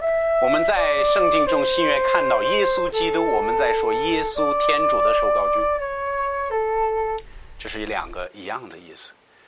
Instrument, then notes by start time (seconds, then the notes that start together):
flute
0.00 E5
0.76 D5
1.46 C5
2.92 A4
4.35 D5
5.79 C#5
6.50 A4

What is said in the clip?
我们在圣经中新约看到耶稣基督，我们在说耶稣天主的受高君，这是两个一样的意思。